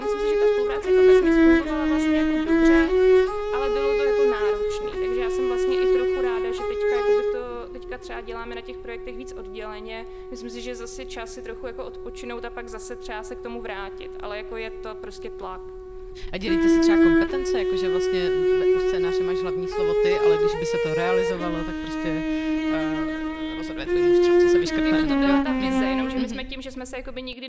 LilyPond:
\new Staff \with { instrumentName = "viola" } { \time 4/4 \tempo 4 = 73 gis'4 fis'8 e'8 dis'4 e'8 fis'8 | gis'2 fis'2 | gis'4 fis'2.~ | fis'1~ |
fis'1 | e'4 fis'2. | gis'4 ais'4 dis'2~ | dis'4 f'4 dis'8 cis'8 c'4 | }